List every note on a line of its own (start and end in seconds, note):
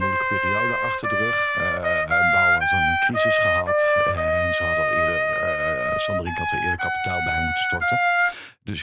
0.00 1.02 C5
1.02 1.81 D5
1.82 2.08 D#5
2.09 2.60 F5
2.60 3.12 G5
3.13 3.65 D#5
3.66 4.16 D5
4.16 6.25 D#5
6.25 6.77 G#5
6.78 7.80 F#5
7.80 8.32 F5